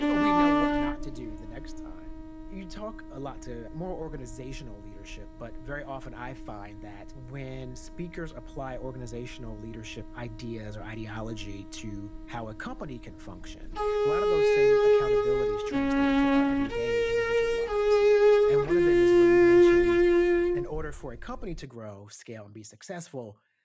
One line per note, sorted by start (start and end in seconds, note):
0.00 0.95 D4
0.95 13.74 D#4
13.76 15.71 G#4
15.71 16.69 C#4
16.69 17.67 A#4
17.67 18.65 G#4
18.68 20.65 F4